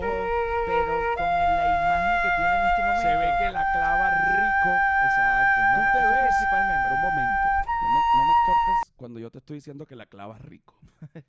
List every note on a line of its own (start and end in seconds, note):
0.01 1.16 A#4
1.16 3.51 F5
3.52 7.64 G5
7.65 8.83 A#5